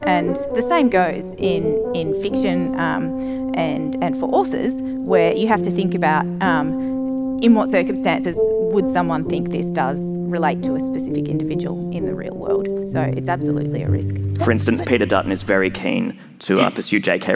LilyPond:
\new Staff \with { instrumentName = "tuba" } { \time 4/4 \tempo 4 = 130 d'8 cis'8 b4 fis4 g8 a8 | b8 g8 c'2.~ | c'2. a4 | f2 c'2~ |
c'2 a4 c'4 | f2. c'4 | d8 dis8 f4 fis4 g4 | c4 d4 g,2 | }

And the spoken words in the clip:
And the same goes in, in fiction um, and, and for authors, where you have to think about um, in what circumstances would someone think this does relate to a specific individual in the real world? So it's absolutely a risk. For instance, Peter Dutton is very keen to uh, pursue J.K.